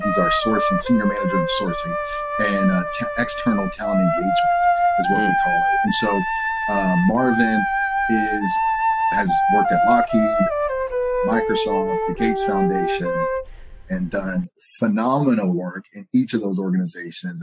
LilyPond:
\new Staff \with { instrumentName = "flute" } { \time 4/4 \tempo 4 = 143 dis''4 d''4 c''2 | d''1~ | d''4 e''4 f''2 | g''2 a''2~ |
a''4 g''2. | a''2 g''4 f''4 | e''4 d''8 c''8 b'4 a'4~ | a'4 g'2 c''4 | }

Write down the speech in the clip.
He's our sourcing senior manager in sourcing and uh, t- external talent engagement is what we call it. And so uh, Marvin is has worked at Lockheed, Microsoft, the Gates Foundation, and done phenomenal work in each of those organizations.